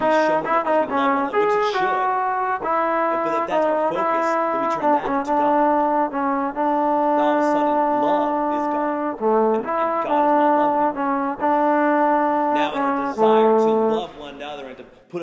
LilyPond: \new Staff \with { instrumentName = "trombone" } { \time 4/4 \tempo 4 = 137 dis'4 e'8 dis'8 cis'4 gis'4 | fis'2 e'2 | dis'4 e'2 d'8 cis'8 | d'2 cis'4 d'4~ |
d'1~ | d'4 a4 e'4 d'4~ | d'4 cis'4 d'2~ | d'4 cis'4 a2 | }